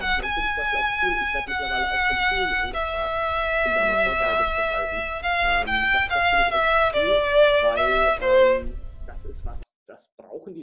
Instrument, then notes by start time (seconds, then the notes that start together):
violin
0.00 F#5
0.22 G#5
1.47 F#5
2.73 E5
5.22 F5
5.66 G5
6.09 F5
6.51 E5
6.92 D5
7.75 E5
8.21 C5